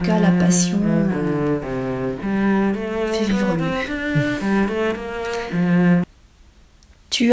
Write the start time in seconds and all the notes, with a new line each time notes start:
0.00 F3
0.83 E3
1.13 D3
1.62 C3
2.22 G3
2.74 A3
3.31 B3
3.59 C4
3.87 D4
4.40 G3
4.68 A3
4.95 A#3
5.51 F3